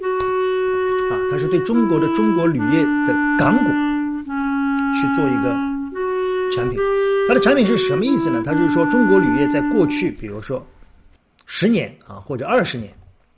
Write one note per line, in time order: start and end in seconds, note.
0.00 1.69 F#4
1.70 2.55 E4
2.55 4.24 D4
4.24 5.92 C#4
5.92 6.74 F#4
6.74 7.58 G4
7.60 8.02 F#4
8.02 8.44 E4
8.44 10.13 D4